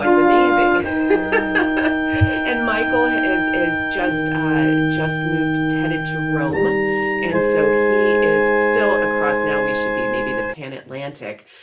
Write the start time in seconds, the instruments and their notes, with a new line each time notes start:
0.00 tuba D4, saxophone F4 A#4, clarinet F5
0.82 saxophone D#4, tuba D#4, clarinet G5
4.07 tuba D#3
6.52 tuba G3, clarinet A#5
7.31 tuba G#3, saxophone C5, clarinet G#5